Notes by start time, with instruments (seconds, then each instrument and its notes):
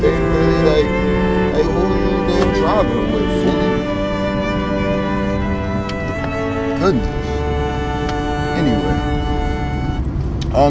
0.00 cello E3, viola E4, violin G4 C5
0.76 cello F#3, viola D4, violin A4
1.54 cello G3, violin G4 B4
3.08 cello F#3, violin A4 D5
3.85 cello G3, violin B4
5.41 violin E5
6.13 cello A3, viola C#4, violin A4
6.91 cello D3, viola D4, violin F#5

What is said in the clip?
they really like, like who you damn driving with, fully? Goodness. Anyway. Oh